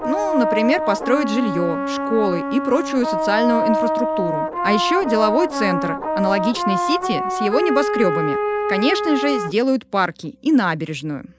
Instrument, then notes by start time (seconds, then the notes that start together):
trombone
0.00 D#4
1.02 C#4
3.01 D#4
4.52 F4
5.03 D#4
5.50 C#4
6.04 D#4
6.54 F4
7.01 F#4
7.51 G#4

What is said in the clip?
Ну, например, построить жилье, школы и прочую социальную инфраструктуру. А еще деловой центр, аналогичный Сити с его небоскребами. Конечно же, сделают парки и набережную.